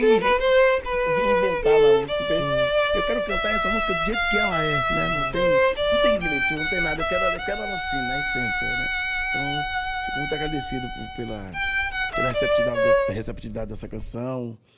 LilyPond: \new Staff \with { instrumentName = "violin" } { \time 4/4 \tempo 4 = 146 a'8 b'8 c''4 b'2 | a'4 d''2. | e''2 f''4 e''4~ | e''4 c''4 d''4 g''4 |
fis''4 e''4 fis''2~ | fis''1~ | fis''1 | g''4 fis''8 e''8 d''4 cis''4 | }